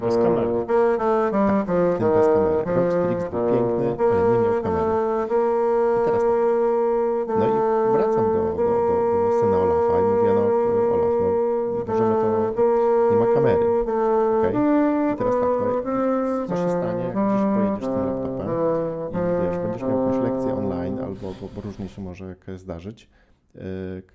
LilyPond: \new Staff \with { instrumentName = "bassoon" } { \time 4/4 \tempo 4 = 91 ais,4 ais8 a8 g8 f8 dis4 | f4 ais,4 ais4 a4 | ais2. a4~ | a4 ais2.~ |
ais2 a4 ais4~ | ais4 a4 d'4 b4 | c'4 f4 g4 c4 | e4 f4 c2 | }